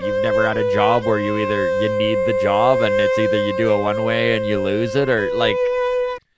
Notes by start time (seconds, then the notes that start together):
0.00 C5
0.52 B4
1.01 C5
5.17 B4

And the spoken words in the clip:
You've never had a job where you either you need the job and it's either you do it one way and you lose it, or like